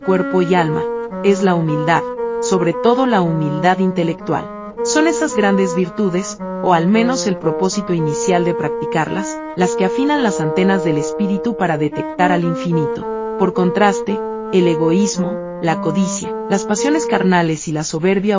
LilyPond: \new Staff \with { instrumentName = "bassoon" } { \time 4/4 \tempo 4 = 111 cis'4 ais4 fis4 b4 | ais4 b4 fis4.~ fis16 gis16~ | gis8. ais4 b4 gis4 fis16~ | fis8. f4 dis8 gis8 ais4~ ais16~ |
ais8. dis'4 ais4 dis4~ dis16~ | dis2 dis'8 d'8 c'8 ais8 | a4 ais4 a4 ais4 | f4 g4 a4 ais4 | }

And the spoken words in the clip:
cuerpo y alma, es la humildad, sobre todo la humildad intelectual. Son esas grandes virtudes, o al menos el propósito inicial de practicarlas, las que afinan las antenas del espíritu para detectar al infinito. Por contraste, el egoísmo, la codicia, las pasiones carnales y la soberbia